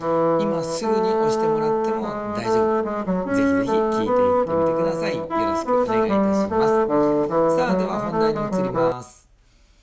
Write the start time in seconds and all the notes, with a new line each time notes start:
0.00 E3
0.81 A3
2.01 G#3
2.43 A3
2.84 G#3
3.06 F#3
3.25 C#4
3.66 A3
4.05 B3
4.45 E3
5.29 E4
5.65 B3
5.87 A3
6.08 G3
6.49 A3
6.87 D3
7.28 E3
7.67 F#3
7.91 G#3
8.11 A3
8.34 G#3
8.50 F#3
8.73 E3